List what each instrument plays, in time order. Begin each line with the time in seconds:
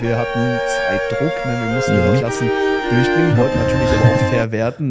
0.00 cello A#3, viola A#4, violin C#5 G5
1.11 violin F5
1.69 viola G#4, violin C5
2.25 cello D#4, viola G4, violin A#4 G5
2.82 cello D4, viola F4
3.34 cello C4, viola D#4, violin C5 A5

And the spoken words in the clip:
wir hatten Zeitdruck. Ne? Wir mussten die Klassen durchbringen, wollten natürlich aber auch fair werten.